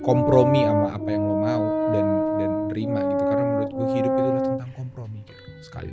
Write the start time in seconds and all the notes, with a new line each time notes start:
0.00 D4
0.97 D#4
2.79 C#4
3.70 C4